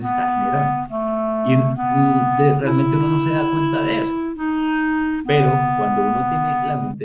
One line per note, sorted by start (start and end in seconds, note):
0.00 0.87 B3
0.88 1.75 A3
1.75 2.62 B3
2.62 4.35 E4
4.35 5.22 D#4
5.23 6.94 B3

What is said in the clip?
se está generando. Y realmente uno no se da cuenta de eso. Pero cuando uno tiene la mente